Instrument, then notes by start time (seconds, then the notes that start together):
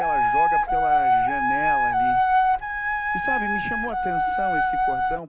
flute
0.00 G#5
0.67 F#5
1.27 G#5
1.92 F#5
2.60 G#5
3.90 F#5